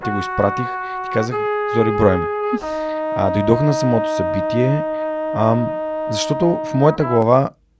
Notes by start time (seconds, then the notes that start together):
0.01 F#4
1.31 G#4
2.61 D#4
7.00 E4